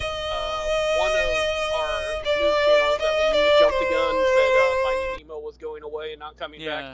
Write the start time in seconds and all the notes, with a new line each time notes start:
0.00 D#5
2.24 D5
2.99 D#5
3.33 D5
3.70 C5